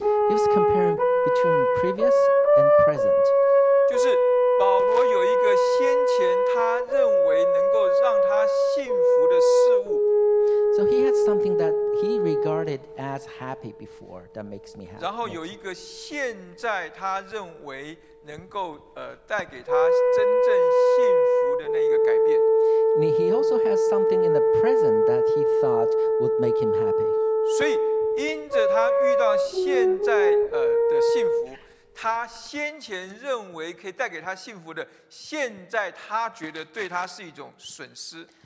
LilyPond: \new Staff \with { instrumentName = "horn" } { \time 4/4 \tempo 4 = 61 gis'4 b'4 cis''8 d''8 cis''4 | b'2. cis''4~ | cis''4 b'4 gis'2~ | gis'4 a'2.~ |
a'1 | b'2 a'2~ | a'1~ | a'4 cis''4 fis'8 gis'8 ais'4 | }